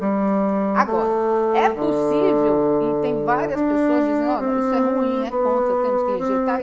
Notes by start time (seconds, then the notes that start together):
0.00 G3
0.85 A3
1.74 D3
3.53 D4
4.38 C4
5.30 B3
6.18 C4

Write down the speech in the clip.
agora, é possível, e tem várias pessoas dizendo: oh, isso é ruim, é contra, temos que rejeitar.